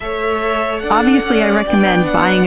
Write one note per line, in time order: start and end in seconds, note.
0.00 0.83 A3
0.00 1.65 A4
0.00 0.83 C#5
0.00 0.79 E5
0.79 1.23 D4
0.79 2.46 D5
0.79 1.61 F#5
1.23 1.64 C#4
1.66 2.46 B3
1.66 2.46 D4
1.66 2.05 G5
2.05 2.46 F#5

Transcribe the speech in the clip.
Obviously, I recommend buying